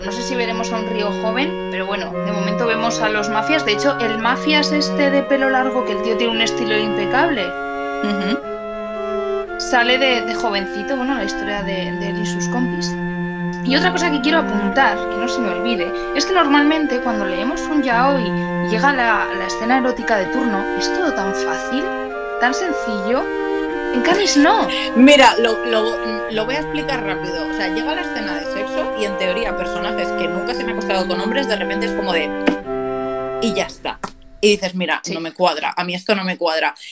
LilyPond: <<
  \new Staff \with { instrumentName = "clarinet" } { \time 4/4 \tempo 4 = 57 cis''2 dis''4 f''8 fis''8 | dis''2 cis''4 f''4 | e''4 f''4 g''4 a''4~ | a''4 f''2 g''4~ |
g''4 a''4 ais''4 g''4~ | g''4 f''4 g''4. gis''8~ | gis''4 g''2. | f''4 g''2 e''4 | }
  \new Staff \with { instrumentName = "saxophone" } { \time 4/4 ais'2 c''4 cis''4~ | cis''4 c''4 gis'4 cis''4 | c''1~ | c''4 a'8 ais'8 c''4 d''4 |
c''2 d''4 ais'4 | dis''4 d''8 c''8 ais'4 c''4 | d''4 ais'2 c''4~ | c''4 b'8 a'8 b'4 g'4 | }
  \new Staff \with { instrumentName = "viola" } { \time 4/4 fis'2. gis'4 | ais'4 gis'8 fis'8 f'4 gis'4~ | gis'8 g'8 f'4. e'8 f'4~ | f'4 c'4 f'2 |
e'4 f'2 dis'8 f'8 | g'8 gis'4. g'8 f'8 dis'4 | f'4 dis'2. | f'2 e'8 d'8 c'4 | }
  \new Staff \with { instrumentName = "cello" } { \time 4/4 fis2 f8 dis8 cis4 | fis4 gis4 cis4 cis'4 | gis4 a4 c'4 f4~ | f4. g8 a4 ais4 |
c'4 f4 ais4 dis'8 d'8 | c'4 ais4 dis'8 d'8 c'4 | ais4 dis4 dis'8 d'8 c'8 ais8 | gis4 g2 c4 | }
>>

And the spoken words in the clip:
No sé si veremos a un río joven, pero bueno, de momento vemos a los mafias. De hecho, el mafias este de pelo largo, que el tío tiene un estilo impecable, sale de, jovencito, bueno, la historia de, él y sus compis. Y otra cosa que quiero apuntar, que no se me olvide, es que normalmente cuando leemos un yaoi y llega la, la escena erótica de turno, es todo tan fácil, tan sencillo, en Canis no. Mira, lo, voy a explicar rápido. O sea, llega la escena de sexo y en teoría personajes que nunca se han acostado con hombres, de repente es como de... Y ya está. Y dices, mira, no me cuadra, a mí esto no me cuadra.